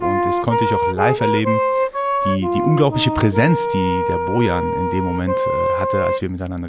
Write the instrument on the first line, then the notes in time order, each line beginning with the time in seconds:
saxophone
0.00 F4
0.48 A#4
0.94 G#4
1.17 A#4
1.43 C5
1.91 C#5
2.37 F4
2.86 D#4
3.32 A#4
5.26 C5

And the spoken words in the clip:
Und das konnte ich auch live erleben. Die, die unglaubliche Präsenz, die der Bojan in dem Moment äh, hatte, als wir miteinander